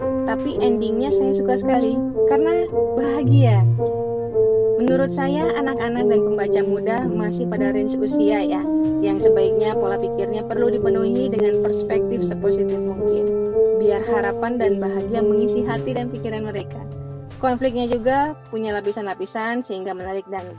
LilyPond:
\new Staff \with { instrumentName = "tuba" } { \time 4/4 \tempo 4 = 111 c'4 gis4 g4 c'4 | a4 ais4 ais,4 ais4 | a4 f4 ais4 gis4 | g4 f4 c'4 d'4 |
dis'4 a4 ais4. gis8 | g4 gis4 g8 f8 g4 | gis4 a4 ais4 g4 | gis4 cis2. | }